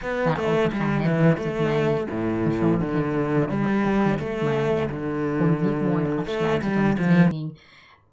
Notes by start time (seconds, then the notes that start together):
0.02 B3
0.36 A3
0.72 G3
1.04 E3
1.37 A3
2.10 A2
2.80 D3
3.49 G3
4.19 A3
4.90 D3
6.26 A3
6.62 G3
6.98 F3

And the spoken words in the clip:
daarover ga hebben, wat het mij persoonlijk heeft opgeleverd. Maar ja, ik kon het niet mooier afsluiten dan de training